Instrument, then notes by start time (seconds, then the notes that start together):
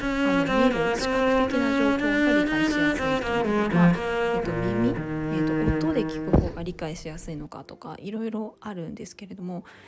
cello
0.00 C#4
0.47 C4
0.71 A#3
1.00 C4
1.50 C#4
1.99 D4
2.47 D#4
2.71 D4
2.98 C4
3.22 A#3
3.45 G#3
3.72 F3
3.94 A#3
4.44 A#2
4.97 D#3